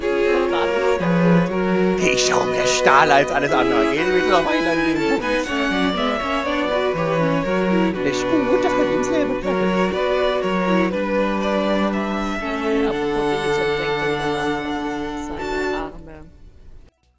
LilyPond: <<
  \new Staff \with { instrumentName = "violin" } { \time 4/4 \tempo 4 = 121 cis''1 | dis''2. e''4 | fis''4 gis''4 a''8 gis''8 fis''4 | e''4 d''4 cis''2 |
b'2. cis''4 | d''4 cis''4 b'4 d''4 | e''2 fis''2~ | fis''2. a''4 | }
  \new Staff \with { instrumentName = "violin" } { \time 4/4 gis'4 ais'4 b'4 ais'4 | b'2. gis'4 | b'2 a'8 b'8 cis''8 d''8~ | d''8 cis''4 b'4. ais'4 |
fis'2. ais'4 | b'4 ais'4 b'2~ | b'4 a'2.~ | a'1 | }
  \new Staff \with { instrumentName = "viola" } { \time 4/4 f'4. fis'8 gis'4 fis'4~ | fis'2. e'4 | fis'4 e'4. dis'8 cis'4 | b8 cis'8 d'8 fis'8 g'8 cis'8 fis'8 e'8 |
d'2. fis'4~ | fis'4. e'8 d'2~ | d'4 cis'4 d'2~ | d'2. fis'4 | }
  \new Staff \with { instrumentName = "cello" } { \time 4/4 cis'8 c'8 ais4 f4 fis4 | b2. cis'4 | dis'4 e'8 dis'8 cis'8 b8 a8 fis8 | gis8 ais8 b4 e4 fis4 |
b,2. fis4 | b4 fis4 g2~ | g4 a4 d2~ | d2. d'4 | }
>>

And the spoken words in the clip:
Na dann, ist ja gut. Ich schau mehr Stahl als alles andere, gell? Mittlerweile an dem Punkt. Äh, ja, vermutlich. Das ist gut, das hat ihm das Leben gerettet. Ja, doch knickt. Äh, apropos Diligent, denkt darüber nach, ähm, seine Arme